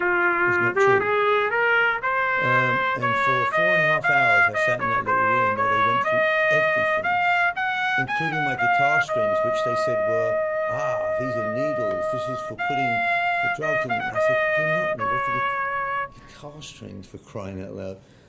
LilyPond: \new Staff \with { instrumentName = "trumpet" } { \time 4/4 \tempo 4 = 119 f'4. g'8 gis'4 ais'4 | c''2 cis''4 dis''4 | f''4 dis''8 cis''8 c''4 cis''4 | dis''2 f''4 fis''4 |
gis''8 fis''8 f''4 dis''2~ | dis''1~ | dis''4 f''2 dis''8 f''16 fis''16 | dis''4.~ dis''16 cis''2~ cis''16 | }